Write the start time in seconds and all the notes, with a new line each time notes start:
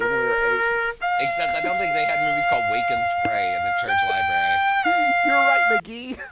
0.00 A#4
1.01 F5
3.87 G5
4.84 F5